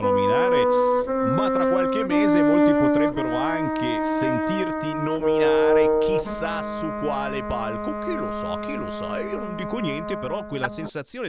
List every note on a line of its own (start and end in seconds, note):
0.00 1.03 B3
1.05 2.08 C4
2.08 3.12 D4
3.15 5.19 D#4
5.19 6.22 D#3
6.24 10.89 G#3